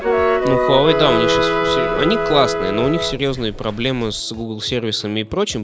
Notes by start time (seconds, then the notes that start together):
0.00 A#3 F#4 C#5 F#5
0.11 E5
0.39 B3 B4 D#5
0.82 E3 G#4 E5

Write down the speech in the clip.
Ну, Huawei, да, у них сейчас... Они классные, но у них серьезные проблемы с Google сервисами и прочим.